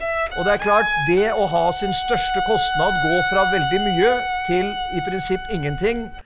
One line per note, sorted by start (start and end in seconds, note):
0.00 0.29 E5
0.30 0.59 F#5
0.59 1.16 G#5
1.16 6.21 F#5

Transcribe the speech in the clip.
Og det er klart, det å ha sin største kostnad gå fra veldig mye til i prinsipp ingenting,